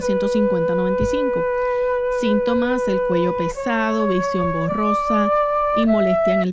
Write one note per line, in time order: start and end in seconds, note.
0.00 3.53 B4
3.55 4.67 C#5
4.67 5.85 D5
5.86 6.44 E5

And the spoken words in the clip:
a 150-95. Síntomas, el cuello pesado, visión borrosa y molestia en el